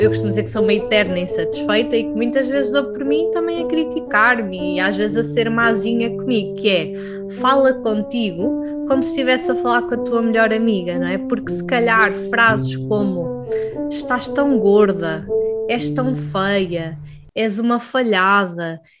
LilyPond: \new Staff \with { instrumentName = "tuba" } { \time 4/4 \tempo 4 = 118 a,4 a8 b8 cis'8 a8 d'4~ | d'4 gis4 a4 b4 | cis'4 d'4 d4 g4~ | g2~ g8 b4 cis'8~ |
cis'8 d'4 e'4 f'4 b8~ | b4. c'4 f4 g8~ | g8 c4 c'8 b8 a8 d'8 cis'8 | b8 a8 g4 a4 d4 | }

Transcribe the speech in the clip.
eu costumo dizer que sou uma eterna insatisfeita e que muitas vezes dou por mim também a criticar-me e às vezes a ser mazinha comigo, que é fala contigo como se estivesse a falar com a tua melhor amiga, não é? Porque se calhar frases como estás tão gorda, és tão feia, és uma falhada,